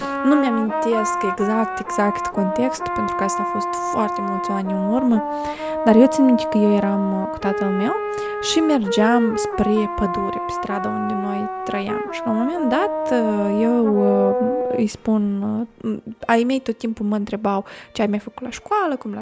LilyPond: \new Staff \with { instrumentName = "trombone" } { \time 4/4 \tempo 4 = 129 cis'4. dis'8 f'4 fis'4 | f'4 dis'4 f'2~ | f'2 dis'4 d'4 | dis'1 |
gis'2. ais'4 | gis'8 fis'8 f'2 fis'4~ | fis'4. gis'8 e'4 dis'4~ | dis'4.~ dis'16 cis'16 b2 | }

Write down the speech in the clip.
Nu mi-amintesc exact, exact contextul, pentru că asta a fost foarte mulți ani în urmă, dar eu țin minte că eu eram uh, cu tatăl meu și mergeam spre pădure, pe strada unde noi trăiam. Și la un moment dat uh, eu îi spun, ai mei tot timpul mă întrebau ce ai mai făcut la școală, școală, cum la